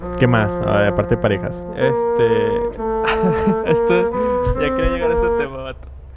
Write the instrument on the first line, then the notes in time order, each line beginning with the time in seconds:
bassoon
0.00 F3
1.79 A#3
2.77 A3
3.65 A#3
4.10 B3
4.54 C4
5.00 A#3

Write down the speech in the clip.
¿qué más? Ver, aparte de parejas. Este esto ya quería llegar a este tema, vato.